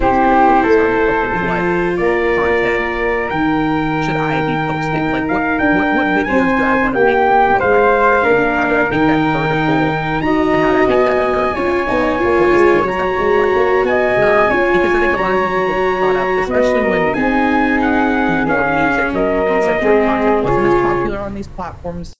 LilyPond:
<<
  \new Staff \with { instrumentName = "trumpet" } { \time 4/4 \tempo 4 = 91 c''2. d''4~ | d''4 g''2. | f''8 g''4 gis''4 g''4 f''8~ | f''4. g''2 ais''8~ |
ais''8 gis''2. ais''8~ | ais''4 gis''2 ais''4~ | ais''4 dis''4 gis''4 fis''4 | f''4 dis''2 cis''4 | }
  \new Staff \with { instrumentName = "flute" } { \time 4/4 g'4 a'2 ais'4~ | ais'1~ | ais'4. c''4 g'4 c''8~ | c''8 ais'2. dis''8~ |
dis''4. cis''2~ cis''8~ | cis''4 dis''4 cis''2~ | cis''4 b'8 ais'8 gis'2~ | gis'4 ais'4 gis'2 | }
  \new Staff \with { instrumentName = "viola" } { \time 4/4 e'2 f'2~ | f'4 dis'2.~ | dis'1~ | dis'8 d'4 dis'2 fis'8~ |
fis'4. f'8 dis'8 f'4 fis'8~ | fis'2 f'4 fis'4~ | fis'2 dis'2 | cis'4. c'16 ais16 c'4 f'4 | }
  \new Staff \with { instrumentName = "tuba" } { \time 4/4 c'4 a4 f4 ais4~ | ais4 dis2~ dis8 dis'8~ | dis'8 d'4 c'4 ais4 gis8~ | gis8 ais4 dis2 dis'8~ |
dis'8 b4 cis'8 b8 ais8 gis8 fis8 | gis8 ais8 b8 gis8 cis'4 fis4~ | fis4 b4 c'2 | cis'4 fis4 gis4 cis4 | }
>>